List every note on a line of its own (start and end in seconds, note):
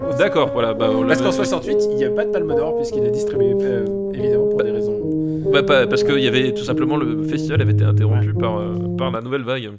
0.00 0.79 C#4
0.79 1.62 C4
1.65 2.48 G#3
2.49 2.90 A#3
2.90 3.31 G#3
3.33 4.17 G3
4.17 5.00 G#3
5.00 5.41 D#3
5.44 5.83 G3
5.83 6.66 G#3
6.67 7.50 D#3
7.53 8.34 G#2
8.34 9.16 F3